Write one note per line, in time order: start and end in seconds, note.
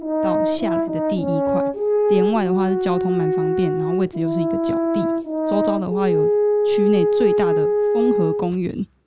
0.00 0.58 D#4
0.58 0.87 E4
0.87 1.15 D#4
1.15 1.74 C#4
1.74 2.33 G#4
2.33 4.09 F#4
4.13 5.24 E4
5.24 5.83 D#4
5.87 8.51 G#4